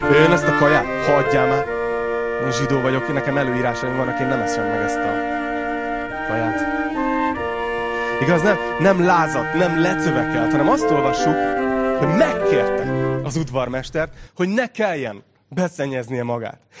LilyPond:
<<
  \new Staff \with { instrumentName = "flute" } { \time 4/4 \tempo 4 = 145 a'4 d''4 dis''4 f''4 | d''1~ | d''4.~ d''16 f''2~ f''16~ | f''2~ f''8. g''4~ g''16~ |
g''8. a''4 ais''2~ ais''16~ | ais''4.~ ais''16 g''2~ g''16~ | g''2 f''2 | e''4 d''2 c''4 | }
  \new Staff \with { instrumentName = "trumpet" } { \time 4/4 f'4 a'8 b'8 c''2 | ais'1~ | ais'1~ | ais'1~ |
ais'8. c''4 d''2~ d''16~ | d''4.~ d''16 ais'2~ ais'16~ | ais'2 c''4 g'4~ | g'4 a'4 g'2 | }
  \new Staff \with { instrumentName = "cello" } { \time 4/4 d'4 f'4 g'4 f'4~ | f'1~ | f'4.~ f'16 d'2~ d'16~ | d'2~ d'8. dis'4~ dis'16~ |
dis'4.~ dis'16 f'2~ f'16~ | f'4.~ f'16 dis'2~ dis'16~ | dis'2. d'4 | c'4. b16 a16 b4 e'4 | }
  \new Staff \with { instrumentName = "tuba" } { \time 4/4 d4 d'4 c'8 ais8 a4 | ais1~ | ais1~ | ais2~ ais8. dis'4 d'16~ |
d'8. c'4 ais2~ ais16~ | ais4.~ ais16 dis2~ dis16~ | dis4 dis'4 a4 b4 | c'4 f4 g4 c4 | }
>>